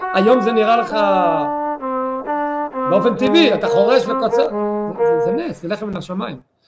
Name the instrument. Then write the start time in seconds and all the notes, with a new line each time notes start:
trombone
0.00 F#4
0.89 D4
1.79 C4
2.26 D4
2.72 C4
3.17 G#3
3.61 A#3
4.04 C4
4.29 A#3
4.49 G#3
4.97 A#3